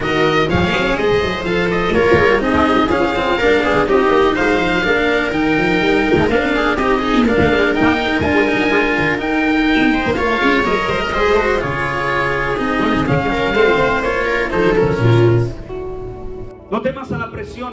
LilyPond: <<
  \new Staff \with { instrumentName = "oboe" } { \time 4/4 \tempo 4 = 124 dis''4 f''4 dis''4 f''8 dis''8 | cis''4 dis''4 f''2 | dis''4 f''2 g''4~ | g''4 f''4 dis''4 f''4 |
g''4 gis''2 g''4~ | g''4 f''4 dis''2 | cis''2 dis''4 f''4~ | f''4 cis''4 c''8 ais'4. | }
  \new Staff \with { instrumentName = "viola" } { \time 4/4 ais'4 cis''4 c''2 | ais'4 gis'2 ais'8 gis'8 | g'4 c''4 ais'2~ | ais'4. gis'8 g'8 dis'8 ais'4~ |
ais'1~ | ais'8 c''8 cis''4. c''16 ais'16 c''4 | gis'2.~ gis'8 ais'8 | c''4. ais'8 a'4 f'4 | }
  \new Staff \with { instrumentName = "cello" } { \time 4/4 fis'4 gis'2 a'4 | f'4 dis'4 cis'8 c'8 d'4 | dis'2 d'4 dis'4~ | dis'4 d'4 dis'8 gis'8 d'4 |
dis'4 f'8 dis'8 f'4 dis'4~ | dis'4 f'4 ais'4 gis'8 fis'8 | f'2 dis'4 cis'4 | c'4 f'4 dis'8 cis'4. | }
  \new Staff \with { instrumentName = "tuba" } { \time 4/4 dis4 f8 fis8 gis8 fis8 f4 | ais4 c'4 cis'4 ais8 b8 | c'8 ais8 gis8 f8 ais4 dis8 f8 | g8 gis8 ais4 c'4 ais4 |
dis'4 d'2 dis'4~ | dis'4 ais8 gis8 fis4 gis4 | cis2 c'4 cis'4 | a4 ais4 f4 ais,4 | }
>>